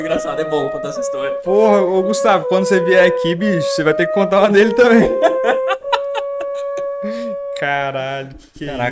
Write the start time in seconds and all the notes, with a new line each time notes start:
0.00 D#5
0.95 C#5
1.44 C5
1.94 C#5
2.41 B4
3.38 C#5
3.84 D#5
4.36 G#4
4.59 A#4
4.83 C5
5.81 C#5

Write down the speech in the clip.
engraçado. É bom contar essa história. Porra, ô Gustavo, quando você vier aqui, bicho, você vai ter que contar uma dele também. Caralho, que que é Caraca,